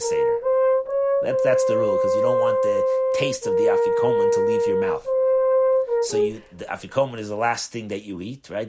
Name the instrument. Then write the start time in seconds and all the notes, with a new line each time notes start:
horn
0.00 A#4
0.42 C5
0.85 C#5
1.29 C5
3.42 A#4
5.05 C5
5.88 A#4
6.10 G#4